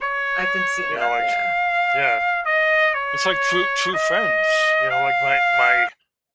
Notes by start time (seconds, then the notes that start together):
0.00 C#5
1.00 F5
2.45 D#5
2.94 C#5
3.93 D#5
4.90 F5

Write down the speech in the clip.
I can see you that. Know, like, yeah. Yeah. It's like true true friends. You know, like my my